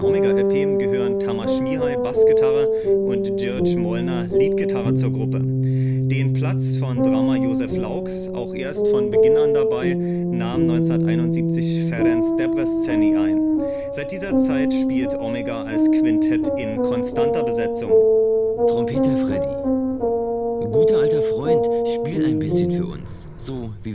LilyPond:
\new Staff \with { instrumentName = "tuba" } { \time 4/4 \tempo 4 = 84 g2 c'8 b8 a4 | g4 f4 g8. c4~ c16~ | c4.~ c16 c'4 fis4~ fis16~ | fis16 gis8 a4 f4 e4~ e16~ |
e8. e'4~ e'16 dis'4 cis'4 | c'4 cis'4 dis'4 cis'8 b8 | ais4 a4 ais8 c'8 cis'8 c'8 | ais4 a4 ais4 dis8 f8 | }